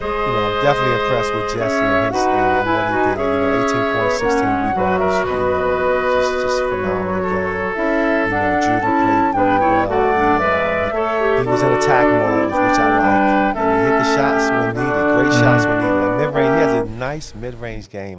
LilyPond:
<<
  \new Staff \with { instrumentName = "flute" } { \time 4/4 \tempo 4 = 114 dis''2. e''4 | fis''4 gis''4 e''2 | fis''4. e''8 dis''2~ | dis''8. cis''2 e''4 fis''16~ |
fis''8. a''4 g''4 fis''4 e''16~ | e''4.~ e''16 d''2 g''16~ | g''4.~ g''16 e''2~ e''16 | d''2. e''4 | }
  \new Staff \with { instrumentName = "oboe" } { \time 4/4 c''2. cis''4 | b'2 cis''2~ | cis''4 b'8 ais'8 b'2~ | b'4.~ b'16 a'2~ a'16~ |
a'4.~ a'16 b'8 cis''8 d''4~ d''16~ | d''8. cis''4 a'2 d''16~ | d''8. b'4 a'4~ a'16 g'4 | fis'2. g'4 | }
  \new Staff \with { instrumentName = "clarinet" } { \time 4/4 gis'1 | fis'4 e'8 fis'8 gis'2 | cis'4 fis'2.~ | fis'2~ fis'8. e'4 d'16~ |
d'8. e'4 d'8 e'8 fis'8 d'8 b'16~ | b'8. a'8 g'8 fis'4. e'8 d'16~ | d'4.~ d'16 cis'2~ cis'16 | d'2. cis'4 | }
  \new Staff \with { instrumentName = "bassoon" } { \time 4/4 gis2. cis'4 | dis'4 e'8 dis'8 cis'4. b8 | ais8 gis8 fis4 b2~ | b4 fis4.~ fis16 cis'4 d'16~ |
d'8. cis'4 b4 a4 gis16~ | gis8. a4 d4 d'8 c'8 b16~ | b16 a8 g4 a2~ a16 | d2 b4 ais4 | }
>>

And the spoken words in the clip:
you know, I'm definitely impressed with Jesse and his and, and, what he did. You know, 18 points, 16 rebounds. You know, just just phenomenal game. You know, Judah played very well. You know, um, he he was in attack mode, which I liked, and he hit the shots when needed. Great mm-hmm. shots when needed. At mid range, he has a nice mid range game.